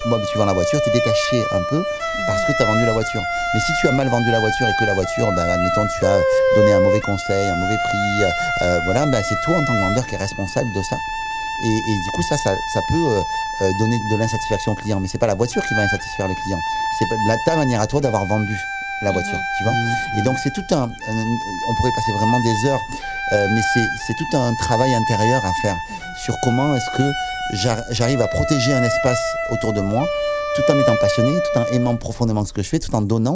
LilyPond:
\new Staff \with { instrumentName = "violin" } { \time 4/4 \tempo 4 = 60 d''2 e''4 f''4 | g''4 e''4 c''4 f''4~ | f''4 e''4 a''2~ | a''2.~ a''8 g''8 |
a''2 g''2~ | g''4 a''2 g''4 | a''2 fis''2 | e''2 d''2 | }